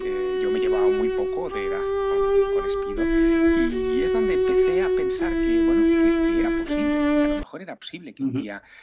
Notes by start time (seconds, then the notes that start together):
0.00 F#4
1.49 G4
2.96 E4
3.72 F#4
5.19 E4
6.67 D4